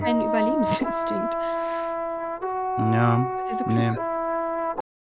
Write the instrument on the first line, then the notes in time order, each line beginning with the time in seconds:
trombone
0.00 D#4
0.83 E4
2.41 F#4
3.96 E4